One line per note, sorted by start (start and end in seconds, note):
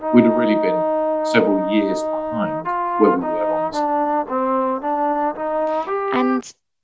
0.00 2.64 D#4
2.64 3.18 F4
3.22 3.72 D#4
3.72 4.26 D4
4.28 4.81 C4
4.81 5.34 D4
5.35 5.86 D#4
5.86 6.40 G4